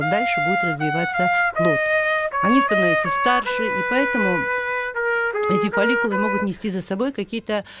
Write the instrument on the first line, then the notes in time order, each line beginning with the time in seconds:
trumpet
0.00 F5
0.79 F#5
1.14 F5
1.55 D#5
2.31 C#5
2.68 D#5
3.04 C#5
3.45 B4
4.94 A#4
5.33 G#4
5.72 A#4
6.10 B4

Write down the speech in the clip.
э, дальше будет развиваться плод. Они становятся старше, и поэтому эти фолликулы могут нести за собой какие-то